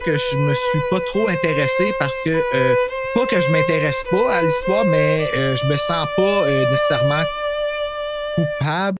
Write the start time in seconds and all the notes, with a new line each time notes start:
0.00 B4
1.13 C5
2.33 B4
2.88 C5
4.05 B4
4.62 C5
5.18 D5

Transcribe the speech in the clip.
que je me suis pas trop intéressé parce que, euh, pas que je m'intéresse pas à l'histoire, mais euh, je me sens pas euh, nécessairement coupable.